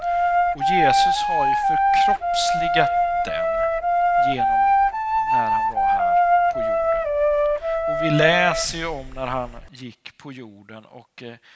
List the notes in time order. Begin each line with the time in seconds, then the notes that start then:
0.00 F5
0.59 G5
1.13 G#5
1.63 G5
2.20 F5
3.26 E5
3.80 F5
4.36 G5
4.91 A5
5.74 G5
5.98 F5
6.52 E5
7.04 D5
7.60 E5